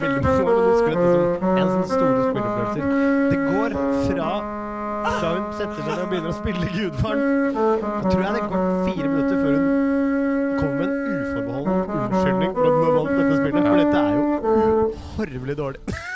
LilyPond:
\new Staff \with { instrumentName = "bassoon" } { \time 4/4 \tempo 4 = 129 cis'8 c'8 ais4 f4 fis4 | c'4 gis4 cis'2 | cis4 gis2.~ | gis2.~ gis16 cis'8.~ |
cis'16 a8 gis8 fis8 gis8 fis4 cis'8.~ | cis'1~ | cis'4 fis8 gis8 fis4 b4 | cis'4 d'2 a4 | }